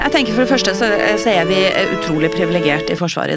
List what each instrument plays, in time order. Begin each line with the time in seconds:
0.00 cello D3, viola F#4, violin A4 D5
0.25 cello E3
0.43 cello F#3
0.62 cello G3
0.83 cello A3, viola E4, violin C#5
1.28 cello D3, viola F#4, violin D5
1.71 cello G#3, viola E4, violin B4 E5
2.13 cello A3, violin A4 C#5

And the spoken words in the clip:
jeg tenker For det første så, er vi utrolig privilegert i Forsvaret